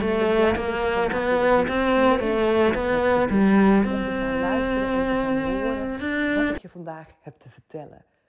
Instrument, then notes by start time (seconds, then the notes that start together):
cello
0.00 A3
0.56 A#3
1.12 B3
1.67 C4
2.19 A3
2.74 B3
3.29 G3
3.84 C4
5.99 D4